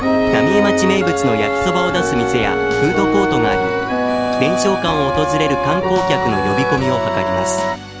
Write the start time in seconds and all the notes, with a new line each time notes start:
0.00 C4 D#4 G#4 D#5
0.97 C#4 F5
1.94 A#3 F#4 F#5
2.42 G#4
2.90 D#4 F#4 A#4
3.42 C#4
3.87 B3 D#5 G#5
4.83 C#4 F4 C#5
5.82 F#3 F#4 A#5
6.30 B4 G#5
6.78 E4 C#5 A#5